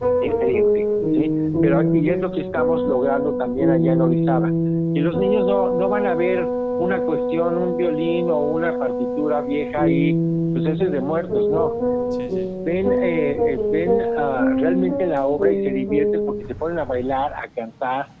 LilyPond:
\new Staff \with { instrumentName = "tuba" } { \time 4/4 \tempo 4 = 117 b8 ais8 gis4 dis4 e4 | fis4 b2 e4~ | e2 b2~ | b1~ |
b2. e4~ | e4 fis4 gis8 ais8 b4 | fis4 b4 ais8 gis8 ais4 | c'4 cis'4 g4 gis4 | }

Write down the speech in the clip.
diferente, ¿sí? Pero y es lo que estamos logrando también allá en Orizaba. Y los niños no no van a ver una cuestión, un violín o una partitura vieja y pues eso es de muertos, no. Sí, sí. Ven eh, eh, ven ah, realmente la obra y se divierten porque se ponen a bailar, a cantar.